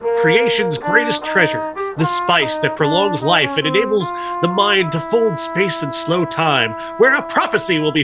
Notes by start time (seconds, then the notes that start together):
0.01 A#3
0.81 D4
1.22 D#4
1.75 G4
2.01 F4
2.39 D#4
2.81 D4
3.21 D#4
3.41 C#4
3.60 C4
3.99 F4
4.79 E4